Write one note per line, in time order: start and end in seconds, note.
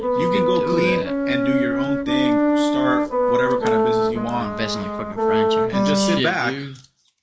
0.00 1.03 B3
1.03 2.05 C#4
2.05 3.08 D4
3.10 3.59 B3
3.59 4.11 A3
4.14 5.15 G#3
5.15 5.67 A3
5.71 6.20 G3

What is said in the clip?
You you can could go clean that. and do your own thing, start whatever kind of business you want, Invest in like fucking franchise And just sit back.